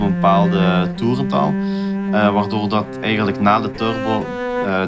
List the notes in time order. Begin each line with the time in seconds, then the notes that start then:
0.00 F3
0.95 G3
2.80 C3
3.78 C4
4.21 B3